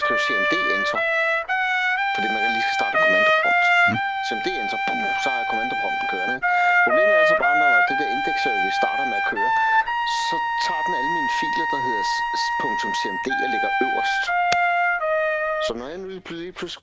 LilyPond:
\new Staff \with { instrumentName = "trumpet" } { \time 4/4 \tempo 4 = 122 d''2 e''4 fis''4 | g''2 dis''4 f''4 | g''1~ | g''4 f''4 dis''4 f''4 |
g''2. a''4 | ais''1~ | ais''2. g''4~ | g''4 f''4. dis''4. | }